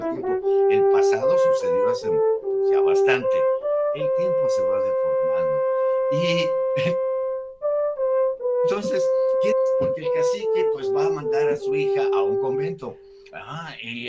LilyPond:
\new Staff \with { instrumentName = "horn" } { \time 4/4 \tempo 4 = 150 e'8 fis'8 g'2 c''4 | b'4 a'4 g'2 | c''4 d''4 c''2~ | c''1~ |
c''2. d''4 | c''4 b'4 c''2~ | c''4 b'4 a'4 g'4 | a'4 g'2. | }